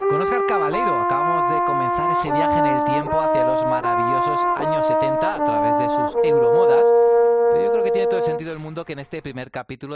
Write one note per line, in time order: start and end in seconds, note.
0.00 0.72 G4
0.72 2.26 F4
2.28 3.05 D4
3.06 3.82 D#4
3.82 4.59 F4
4.61 5.36 D#4
5.36 6.12 D4
6.12 8.43 A#3